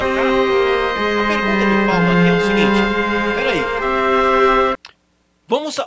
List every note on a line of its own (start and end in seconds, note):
0.00 0.47 C4
0.00 0.93 G4
0.00 4.75 C5
0.00 1.89 D#5
0.47 0.95 A#3
0.95 1.42 G#3
0.95 3.78 G#4
1.42 1.89 G3
1.89 2.38 F3
1.89 3.80 F5
2.42 2.87 G3
2.87 3.35 G#3
3.35 3.82 A#3
3.78 4.75 C4
3.78 4.73 G4
3.78 4.75 E5